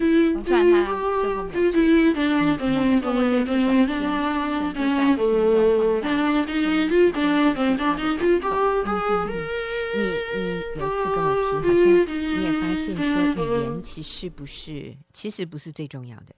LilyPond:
\new Staff \with { instrumentName = "viola" } { \time 4/4 \tempo 4 = 139 e'4 f'4 g'4. f'8 | e'4 d'4 c'4 b4 | c'4 d'2 cis'4 | a2 d'4 dis'4 |
f'8 d'4 c'8 d'8 dis'8 f'8 g'8~ | g'8 gis'4 ais'2~ ais'8~ | ais'4 g'2 f'4 | dis'2 d'4 ais4 | }